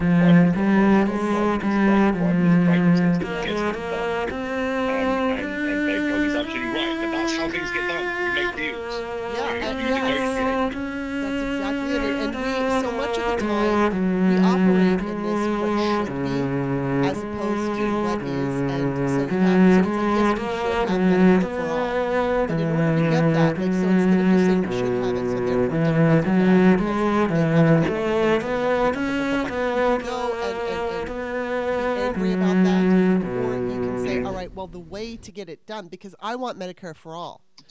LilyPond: \new Staff \with { instrumentName = "cello" } { \time 4/4 \tempo 4 = 56 f8 g8 gis8 g8 f4 ais16 gis16 ais8 | c'4 d'4 e'4 f'4 | ais4 c'4 cis'4. c'8 | ais8 gis8 fis4 gis4 cis4 |
gis4 cis4 fis8 gis8 ais8 fis8 | b4 e4 fis4 b,4 | e8 fis8 gis8 e8 a8 b8 cis'8 b8 | ais4 b4 fis4 b,4 | }